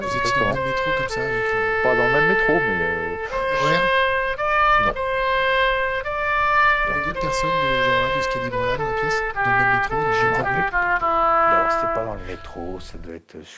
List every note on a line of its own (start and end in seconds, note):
0.00 0.54 C#5
0.54 1.09 C5
1.09 3.29 A4
3.31 4.37 C5
4.37 4.92 D5
4.95 6.04 C5
6.04 7.14 D5
7.14 8.51 C5
8.51 8.78 B4
8.78 9.33 A4
9.35 9.89 G4
9.89 10.43 A4
10.43 10.71 G4
10.71 10.99 F4
10.99 12.10 E4